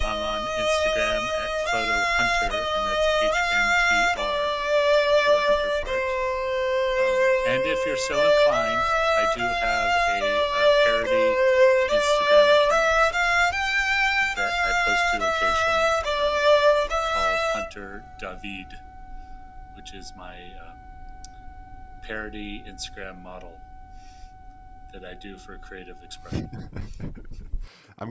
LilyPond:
\new Staff \with { instrumentName = "violin" } { \time 4/4 \tempo 4 = 72 dis''2 f''4 dis''4 | f''4 d''2 c''4~ | c''4.~ c''16 d''8 e''4 f''8.~ | f''16 d''4 c''4 d''4 e''8 f''16~ |
f''16 g''4 f''4 e''4 d''8.~ | d''16 e''4 fis''2~ fis''8.~ | fis''1~ | fis''1 | }